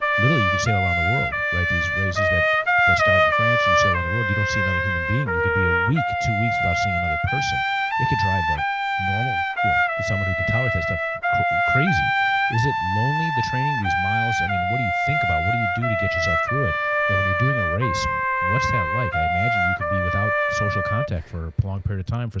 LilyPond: \new Staff \with { instrumentName = "trumpet" } { \time 4/4 \tempo 4 = 91 d''4 f''4 d''4~ d''16 dis''8. | f''8 dis''8 d''4 c''2 | ais'4 f''2 g''4 | a''4 g''4. f''8 e''4~ |
e''4 f''4 g''4 a''4~ | a''4 g''4 f''2 | e''4 d''2 c''4~ | c''4 f''4 d''2 | }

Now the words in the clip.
literally you can sail around the world, right? These races that that start in France, and you sail around the world. You don't see another human being. You could be a week, two weeks without seeing another person. It could drive a normal, you know, to someone who can tolerate that stuff cr- crazy. Is it lonely the training these miles? I mean, what do you think about? What do you do to get yourself through it? And when you're doing a race, what's that like? I imagine you could be without social contact for a prolonged period of time for